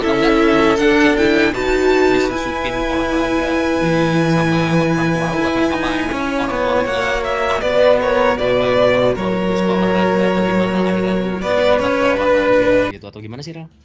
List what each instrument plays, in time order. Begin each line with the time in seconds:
0.00 cello C#4, viola E4, violin A4 E5
0.78 cello D4, viola D4, violin F#5
1.16 viola E4, violin G5
1.53 cello D#4, viola F#4, violin B4 A5
2.29 cello E4, viola E4, violin G#5
3.81 cello E3
5.33 cello E4
5.72 cello D#4
6.11 cello C#4, violin C#5
6.50 cello B3
6.84 cello A#3, viola F#4, violin F#5
7.23 violin E5
7.60 cello B3, violin B4 D5
8.00 violin A#4 C#5
8.37 cello B2, violin B4 D5
9.14 cello F#3, violin A#4 C#5
11.41 cello B3, violin B4 D5
11.79 cello C#4, violin C#5
12.16 cello D4, violin B4